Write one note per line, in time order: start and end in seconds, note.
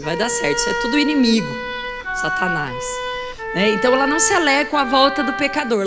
0.02 1.37 A#4
1.37 2.04 B4
2.04 2.67 F#4
2.67 3.34 B4
3.37 4.71 A4
4.71 5.72 G4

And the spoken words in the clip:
Vai dar certo. Isso é tudo inimigo, Satanás. Né? Então ela não se alegra com a volta do pecador.